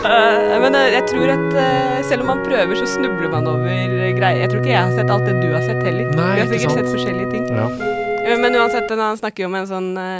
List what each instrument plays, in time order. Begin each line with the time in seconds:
0.00 tuba G#3, trombone D#4, horn G#4, trumpet B4
0.55 tuba F#3
1.14 tuba E3, trombone C#4
1.68 tuba C#3
2.19 horn F#4, trumpet A#4
2.25 tuba F#3
3.33 tuba B2, trombone B3, trumpet D#5
6.66 tuba B3
7.77 tuba G#3, horn G#4, trumpet F5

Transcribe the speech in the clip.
Uh, men uh, jeg tror at selv om man prøver, så snubler man over greier. Jeg tror ikke jeg har sett alt det du har sett heller. Nei, Vi har sikkert sett forskjellige ting. Ja. Men uansett, han snakker jo om en sånn